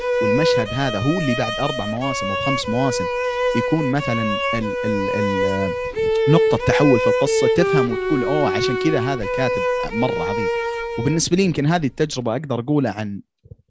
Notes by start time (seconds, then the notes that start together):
0.00 B4
0.65 D#5
2.01 C#5
2.63 B4
3.98 C#5
4.61 B4
5.95 A4
6.59 B4
7.25 A4
7.57 G4
7.89 F#4
9.22 B4
9.89 A#4